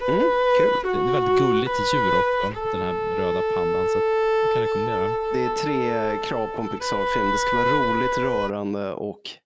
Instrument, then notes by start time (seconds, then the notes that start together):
violin
0.00 B4
0.83 F#4
1.65 B4
2.54 A4
6.79 B4